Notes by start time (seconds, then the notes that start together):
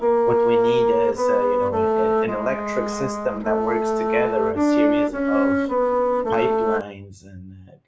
0.00 A#3
1.16 B3
1.71 A3
2.26 G#3
3.44 A3
4.54 D4
5.11 C#4
5.68 B3
6.24 A3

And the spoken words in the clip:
What we need is, uh, you know, a, an electric system that works together, a series of pipelines and, uh,